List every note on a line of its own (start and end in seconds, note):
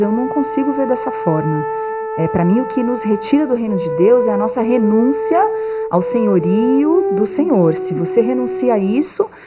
0.00 3.64 A4
3.66 4.55 B4
4.55 5.92 A4
5.93 6.38 B4
6.38 6.82 A4
6.82 7.27 G4
7.27 9.09 F#4